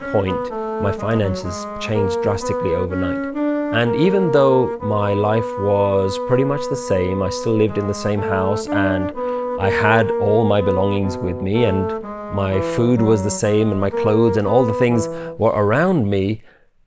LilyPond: \new Staff \with { instrumentName = "bassoon" } { \time 4/4 \tempo 4 = 125 cis'8 b8 a4 gis8 fis8 gis4 | ais4 b4 cis'4 d'4 | ais2 b2~ | b1 |
gis4 a4 d'4 b4 | ais2 b4 b,4 | a4 gis4 e4 fis4 | gis4 ais4 b4 e4 | }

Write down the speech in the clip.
point, my finances changed drastically overnight. And even though my life was pretty much the same, I still lived in the same house and I had all my belongings with me and my food was the same and my clothes and all the things were around me.